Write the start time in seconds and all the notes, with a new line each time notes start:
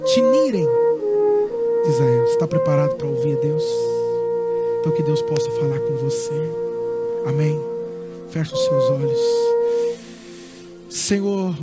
0.00 C5
0.51 A#4
0.99 G#4
1.50 A#4
2.50 C5
2.98 A#4
8.51 C5
8.99 A#4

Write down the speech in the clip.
tinirem. Você está preparado para ouvir Deus? Então que Deus possa falar com você. Amém. Feche os seus olhos. Senhor,